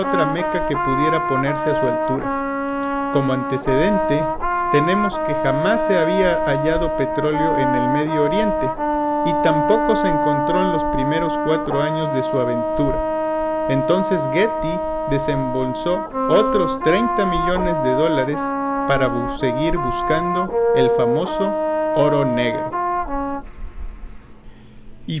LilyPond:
\new Staff \with { instrumentName = "trombone" } { \time 4/4 \tempo 4 = 82 cis'8 dis'8 f'4 dis'4 cis'4~ | cis'4 dis'4 f'4 dis'4~ | dis'2 d'4 dis'4 | d'1 |
dis'1~ | dis'2 c'4 f'4 | dis'4 cis'4. dis'8 f'4 | ais4 dis'2 f'8 cis'8 | }